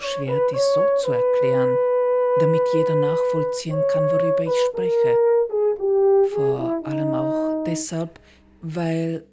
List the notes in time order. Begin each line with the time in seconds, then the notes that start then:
0.00 C#5
0.28 B4
0.53 C#5
1.03 B4
3.69 C#5
4.45 B4
4.74 A#4
5.49 G#4
5.78 G4
6.30 G#4
6.58 E4
6.82 D#4